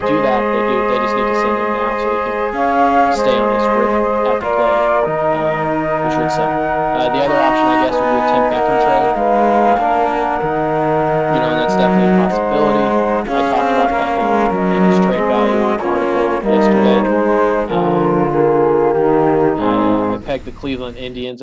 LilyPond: <<
  \new Staff \with { instrumentName = "flute" } { \time 4/4 \tempo 4 = 95 dis''1 | f''4 dis''2 d''4 | dis''4. fis''2 ais''8~ | ais''8 gis''4 fis''4 f''4. |
fis''1~ | fis''4 f''2 dis''4~ | dis''4 cis''4 dis''8 cis''8 c''4 | ais'4 gis'4 g'4 gis'4 | }
  \new Staff \with { instrumentName = "saxophone" } { \time 4/4 c''1 | cis''4 c''2 ais'4~ | ais'2.~ ais'8 dis''8~ | dis''8 b'4 ais'4 b'4 ais'8~ |
ais'2.~ ais'8 c''8~ | c''4 gis'4 ais'2 | gis'8 fis'8 f'4 dis'2 | f'2 dis'2 | }
  \new Staff \with { instrumentName = "trombone" } { \time 4/4 gis'1~ | gis'2. f'4 | dis'2.~ dis'8 fis'8~ | fis'8 dis'2. d'8~ |
d'8 dis'2.~ dis'8~ | dis'4 cis'2. | c'4 cis'4 ais4 gis4 | f4 ais2 c'4 | }
  \new Staff \with { instrumentName = "cello" } { \time 4/4 gis1 | cis'4 gis2 ais4 | dis2.~ dis8 dis'8~ | dis'8 b4 ais4 gis4 ais8~ |
ais8 dis2 fis4 gis8~ | gis4 cis'8 c'8 ais8 gis8 fis4 | gis4 ais4 g4 gis4 | d2 dis4 gis,4 | }
>>